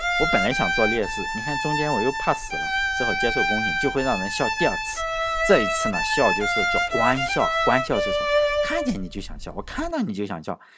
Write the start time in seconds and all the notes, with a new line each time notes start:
0.00 F5
0.49 G5
1.03 A5
2.49 G5
3.97 A5
4.96 E5
5.92 A5
6.40 F5
6.90 E5
7.16 F5
7.28 G5
7.39 E5
7.92 D5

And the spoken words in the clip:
我本来想做烈士，你看中间我又怕死了，只好接受宫刑，就会让人笑第二次。这一次呢，笑就是叫观笑。观笑是什么？看见你就想笑，我看到你就想笑。